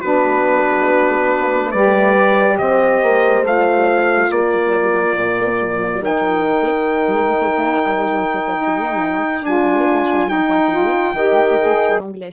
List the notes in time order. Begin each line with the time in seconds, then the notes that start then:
0.00 B3 D4 F#4 B4
1.71 G3 G4 B4 D5
2.58 C4 C5 D#5
3.02 A#3
3.43 A3 F4 F5
4.30 A#3 A#4 D5
5.15 A#2
6.00 D#3 D#4 G5
8.60 D#4
9.41 D4 F4 G#5
10.28 D#4 G5
10.71 F4
11.13 D#3 G4 D#5
11.59 G#4